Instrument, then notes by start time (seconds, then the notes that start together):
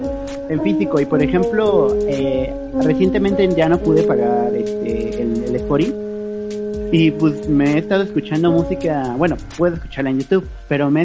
tuba
0.00 C#4
0.57 D#4
0.82 C#4
1.10 C4
1.36 A#3
1.65 G#3
2.19 C#4
2.72 C4
3.29 C#4
3.80 G#3
8.46 C#4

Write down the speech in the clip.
en físico y por ejemplo eh, recientemente ya no pude pagar este el, el Spotify y pues me he estado escuchando música, bueno, puedo escucharla en YouTube, pero me he